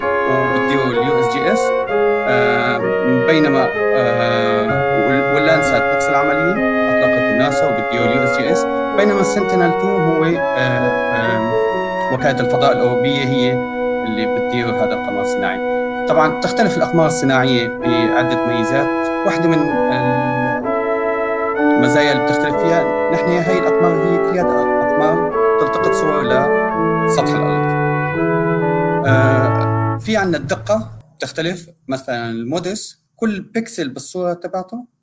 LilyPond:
<<
  \new Staff \with { instrumentName = "trumpet" } { \time 4/4 \tempo 4 = 64 cis''4 fis''4 f''4 dis''4~ | dis''4 f''2 dis''4 | f''4 fis''2 gis''4 | ais''4 fis''2.~ |
fis''2. gis''4~ | gis''2 e''4 fis''4 | e''2 d''4 cis''4 | d''8 cis''8 b'2 a'4 | }
  \new Staff \with { instrumentName = "horn" } { \time 4/4 gis'4 ais'8 c''8 cis''2 | c''4 cis''2 dis''4 | cis''4. b'8 ais'4 cis''4~ | cis''4 b'2.~ |
b'1~ | b'2 a'2 | b'4 a'8 g'8 fis'8 gis'8 a'4~ | a'2 gis'4 e'4 | }
  \new Staff \with { instrumentName = "trombone" } { \time 4/4 f'4 fis'4 gis'4 ais'4 | gis'1~ | gis'4 cis'4 fis'4 e'4~ | e'4 dis'2.~ |
dis'2. e'4~ | e'4 d'4 e'4 d'4~ | d'4 cis'4 d'4 e'4 | a4 fis'4 e'8 d'8 cis'4 | }
  \new Staff \with { instrumentName = "tuba" } { \time 4/4 cis'8 c'8 ais4 gis4 fis4 | gis4 cis4 cis'4 c'4 | cis'8 b8 ais8 gis8 fis4 cis'8 b8 | fis16 a16 fis8 b2.~ |
b2. e'4~ | e'4 b4 cis'4 d'4 | gis4 a4 b4 a8 g8 | fis8 e8 d4 e4 a,4 | }
>>